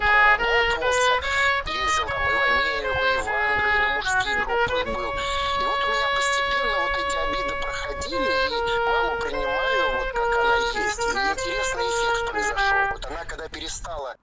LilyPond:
\new Staff \with { instrumentName = "oboe" } { \time 4/4 \tempo 4 = 148 gis'4 ais'4 b'4 cis''4 | dis''4 cis''2 c''4 | gis'2 fis'8 gis'8 ais'8 b'8 | cis''1~ |
cis''1 | c''4 ais'2 c''4~ | c''4 ais'4. gis'8 ais'8 g'8 | c''4 ais'4. gis'8 g'4 | }